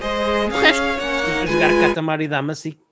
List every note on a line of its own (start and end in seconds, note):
0.00 0.50 G#3
0.00 0.98 G#4
0.00 0.49 C5
0.00 0.49 D#5
0.50 0.98 C#4
0.50 1.47 C#5
0.50 0.99 F5
0.98 1.47 A#3
0.98 1.23 C#4
0.98 1.46 F#5
1.23 1.48 D#4
1.46 1.95 G#3
1.46 1.95 F4
1.46 1.95 B4
1.46 1.95 G#5